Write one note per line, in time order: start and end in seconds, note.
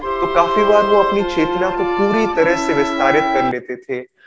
0.00 1.18 E4
0.00 1.19 G4
0.00 1.78 C5
0.00 1.18 C6
1.18 2.34 F4
1.18 2.36 F4
1.18 2.95 A5
1.78 2.36 D5
2.34 3.51 C#4
2.34 3.51 E4
2.34 3.51 E5
2.97 3.51 G5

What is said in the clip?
तो काफ़ी बार वो अपनी चेतना को पूरी तरह से विस्तारित कर लेते थे